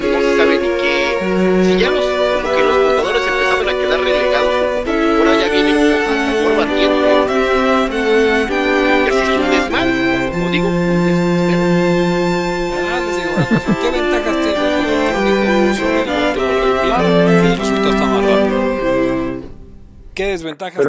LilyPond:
<<
  \new Staff \with { instrumentName = "violin" } { \time 4/4 \tempo 4 = 99 cis''2. d''4 | e''4 fis''4 d''2 | e''4 fis''2 d''4 | e''4 fis''4 g''4 e''8 f''8 |
g''4 a''2.~ | a''1 | g''2~ g''8 f''8 e''4 | d''8 e''16 f''16 e''4 d''8 c''4. | }
  \new Staff \with { instrumentName = "violin" } { \time 4/4 gis'4 ais'2 b'4~ | b'4 cis''4 b'2 | a'2. g'4~ | g'4 a'4 g'2 |
c''1~ | c''2. d''4~ | d''8 c''8 b'4 c''8 d''8 g'4 | a'4 g'2. | }
  \new Staff \with { instrumentName = "viola" } { \time 4/4 f'2 fis'2 | g'4 fis'2. | e'4 d'4 cis'8 d'4. | c'2 d'4 c'8 d'8 |
e'4 f'2.~ | f'2~ f'8 g'8 f'8 e'8 | d'4 g'8 f'8 e'8 d'8 c'4~ | c'2 b4 e'4 | }
  \new Staff \with { instrumentName = "cello" } { \time 4/4 cis'4 ais4 fis4 b4~ | b4 ais4 b2 | cis'4 d'4 a4 b4 | c'4 a4 b4 c'4 |
c4 f2.~ | f4 f'4. e'8 d'8 c'8 | b8 a8 g4 a8 b8 c'4 | f4 g2 c4 | }
>>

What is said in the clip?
no se sabe ni qué. Si ya los, como que los contadores empezaban a quedar relegados un poco, ahora ya vienen a tambor batiente, ¿eh? Porque ya sí es un desmadre, o como digo, un desvergue. Además les digo una cosa, ¿qué ventajas tiene el voto electrónico por sobre el voto regular? Que el resultado está más rápido. ¿Qué desventajas